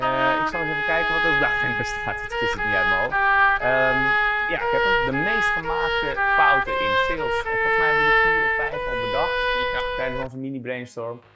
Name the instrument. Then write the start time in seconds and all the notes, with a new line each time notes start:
oboe
0.00 D#4
0.52 G#4
2.30 A#4
2.57 G#4
3.10 G4
3.60 G#4
4.60 A#4
5.11 G#4
5.63 A#4
6.15 G4
6.65 C5
7.17 A#4
7.45 A4
8.72 B4